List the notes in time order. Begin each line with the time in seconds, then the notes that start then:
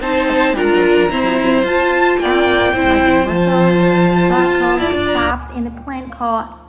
0.00 C4 D#4 C5 A5
0.55 D4 F4 A#4 A#5
1.09 C4 E4 C5
1.63 F4 A5
2.19 A#3 D5 G5
2.72 C4 E4 C5
3.24 F3 F4 A5
4.37 F4
4.78 E4 D5
4.92 D4
5.06 A#5